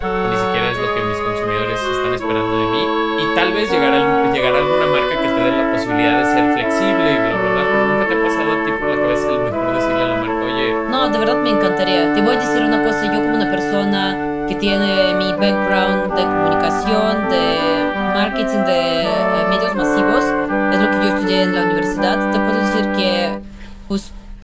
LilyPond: <<
  \new Staff \with { instrumentName = "flute" } { \time 4/4 \tempo 4 = 82 fis''4 dis''2 cis''4~ | cis''4 fis''4 d''4 e''4 | fis''4 e''4 d''4 cis''4 | d''4 e''4 cis''4 d''4 |
fis''1 | d''4 b'4 g'4 d''4~ | d''4 e''4 d''4 c''4 | b'4 a'4 b'2 | }
  \new Staff \with { instrumentName = "oboe" } { \time 4/4 cis''2 c''4 cis''4~ | cis''2 b'4. a'8~ | a'1~ | a'4 b'4 a'2~ |
a'1 | fis'4 g'4 d'4 g'4~ | g'2 a'4 fis'4 | g'4 a'4 g'2 | }
  \new Staff \with { instrumentName = "clarinet" } { \time 4/4 a'4 gis'4. fis'8 e'4~ | e'4 cis'4 fis'4 e'4 | d'4 e'4 fis'4 e'4 | fis'4 e'2 d'4~ |
d'1~ | d'2 b4. c'8 | d'8 b8 c'4 a4 d'4~ | d'1 | }
  \new Staff \with { instrumentName = "bassoon" } { \time 4/4 fis4 gis2 a4~ | a4 ais4 b4 cis'4 | d'4 cis'4 fis8 g8 a4 | d4 gis4 a4 d4~ |
d1~ | d4 g4 g,4 g8 a8 | b8 g8 c'4 fis4 d4 | g4 fis4 g2 | }
>>